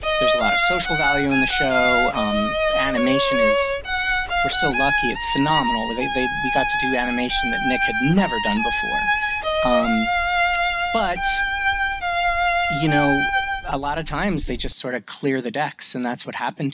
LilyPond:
\new Staff \with { instrumentName = "violin" } { \time 4/4 \tempo 4 = 140 dis''4 f''4 fis''4 gis''8 fis''8 | f''4 dis''2 cis''4~ | cis''4 fis''4 f''8 fis''8 gis''4 | ais''2 gis''2~ |
gis''4 g''2 ais''4 | gis''2 dis''4 f''4~ | f''2 g''2 | f''2 g''2 | }